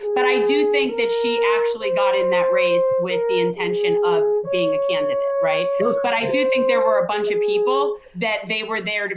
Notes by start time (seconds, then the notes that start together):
0.00 G#4
0.88 A#4
1.80 C5
3.09 A#4
3.56 G#4
4.44 C#5
6.20 C5
7.09 G#4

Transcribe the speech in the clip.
But I do think that she actually got in that race with the intention of being a candidate, right? Sure. But I do think there were a bunch of people that they were there to